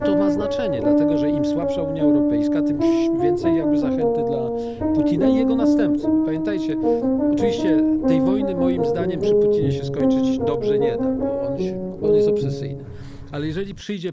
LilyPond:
\new Staff \with { instrumentName = "tuba" } { \time 4/4 \tempo 4 = 150 d'4 cis'4 d'2 | cis'4 d'2 e'4 | f'8 e'8 d'8 c'8 ais2 | dis'8 d'8 c'4 d'4 dis'4~ |
dis'4 ais8 c'8 d'8 ais8 dis'4 | c'4 cis'8 c'8 ais8 fis8 gis4 | cis4 c'4 ais8 gis8 ais8 c'8 | cis'4 fis4 gis4 cis4 | }